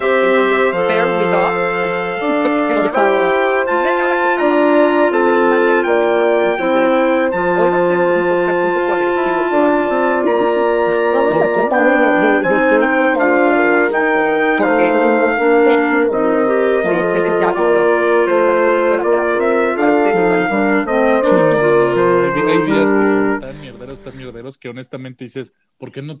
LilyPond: <<
  \new Staff \with { instrumentName = "trumpet" } { \time 4/4 \tempo 4 = 82 e''4 f''2. | g''4 a''4 ais''4 a''4 | g''2 a''2~ | a''2 ais''2 |
g''4 gis''8 g''8 f''4 g''4 | f''2 dis''2 | d''4 c''4 d''8 e''8 f''4~ | f''8 dis''8 d''4 c''4 ais'4 | }
  \new Staff \with { instrumentName = "horn" } { \time 4/4 c''2. d''4 | c''2 d''4 a'4 | d''4 c''2.~ | c''4 d''2.~ |
d''4 c''4. ais'4. | c''4 ais'2~ ais'16 a'8. | ais'4 c''4 ais'4 a'4 | ais'8 c''4 ais'4 a'8 g'4 | }
  \new Staff \with { instrumentName = "clarinet" } { \time 4/4 g'4 a'2. | g'4 f'2.~ | f'4 e'4 f'2~ | f'1 |
d'4 dis'4 f'4 dis'4~ | dis'4 d'4 dis'8 g'8 f'4~ | f'2.~ f'8 dis'8 | d'8 c'8 d'16 dis'16 f'4 dis'8 d'4 | }
  \new Staff \with { instrumentName = "bassoon" } { \time 4/4 c'4 f2 d'4 | e'4 f'4 d'4 c'4 | ais4 c'4 f2 | f'8 e'8 d'8 c'8 ais2 |
b4 c'4 d'4 dis'4 | a4 ais4 c'4 f4 | ais4 a4 ais8 c'8 d'8 f8 | g8 a8 ais4 f4 g4 | }
>>